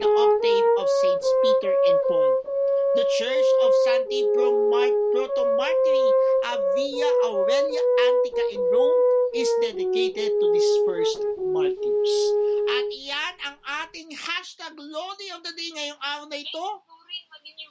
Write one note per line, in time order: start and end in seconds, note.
0.00 0.39 G#4
0.39 0.79 A#4
0.79 1.20 C#5
1.22 1.62 C5
1.62 2.02 C#5
2.02 2.43 C5
2.45 3.25 C#5
3.25 4.05 C5
4.05 5.26 G#4
5.26 5.65 C#5
5.65 6.46 C5
6.48 6.89 C#5
6.91 7.30 B4
7.30 7.69 C#5
7.69 8.30 B4
8.32 8.52 A#4
8.54 9.31 B4
9.31 9.72 A#4
9.73 10.13 F#4
10.14 10.95 G#4
10.95 11.15 A4
11.15 11.35 G#4
11.37 11.76 F#4
11.76 12.98 G#4